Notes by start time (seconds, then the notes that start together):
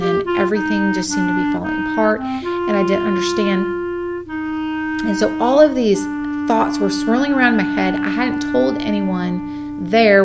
0.00 G4
0.24 F4
0.52 D#4
1.07 D4
1.60 D#4
2.15 C4
2.42 F4
4.25 D#4
5.91 D4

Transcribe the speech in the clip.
then everything just seemed to be falling apart, and I didn't understand. And so all of these thoughts were swirling around my head. I hadn't told anyone there